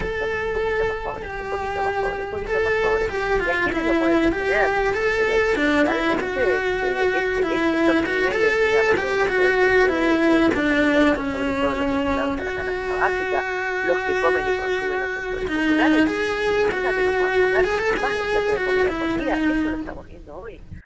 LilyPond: \new Staff \with { instrumentName = "cello" } { \time 4/4 \tempo 4 = 97 a'2 g'2 | a'4 g'8 f'8 e'4 g'4 | a'4 d'8 e'8 fis'2 | e'4 fis'8 a'4 g'8 fis'4 |
e'4 d'4 cis'2 | fis'1~ | fis'4 dis'4 gis'4 fis'4~ | fis'8 gis'16 a'16 gis'4 fis'8 e'8 dis'4 | }